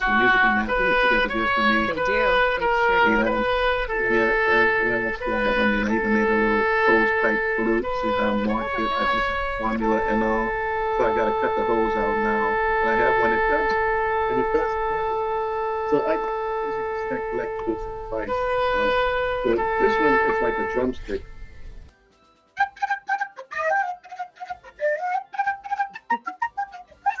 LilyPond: \new Staff \with { instrumentName = "oboe" } { \time 4/4 \tempo 4 = 92 fis'4 b'4 cis''4 b'4 | ais'4 b'4 a'2 | b'4 a'2. | b'4 cis''2 a'4~ |
a'1~ | a'1~ | a'1 | b'2 a'2 | }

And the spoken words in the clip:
So music and math work together good for me. they do. They sure do. Yeah, and- yeah, and what else do I have? I mean, I even made a little hose pipe flute. See how I marked Oh it? I did the formula and all. So I got to cut the hose out now. But I have one that does, and it does play. So I, as you can see, I collect flutes and pipes. Um, so this one is like a drumstick.